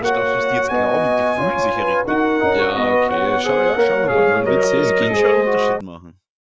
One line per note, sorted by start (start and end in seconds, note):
0.00 0.68 A#3
0.00 1.37 F#4
0.00 0.71 C#5
0.00 0.68 F#5
0.68 1.37 B3
0.68 1.39 D#5
0.68 2.04 G#5
1.37 2.05 C#4
1.37 2.05 F4
1.37 1.73 C#5
1.75 2.06 B4
2.06 2.41 D#4
2.06 2.39 F#4
2.06 2.75 A#4
2.06 2.74 F#5
2.39 2.76 C#4
2.39 2.56 D#4
2.58 3.43 F#4
2.75 3.75 B3
2.75 3.08 B4
2.75 3.09 D#5
3.08 3.42 C#5
3.08 4.08 F#5
3.44 3.76 G#4
3.44 3.75 C5
3.75 4.09 A#3
3.75 4.07 A#4
3.75 5.12 C#5
4.07 4.44 G#3
4.07 4.41 G#4
4.07 4.42 F5
4.44 5.11 F#3
4.44 5.10 A#4
4.44 5.81 D#5
5.10 5.80 G#3
5.10 5.44 G#4
5.10 5.81 C5
5.45 5.79 F#4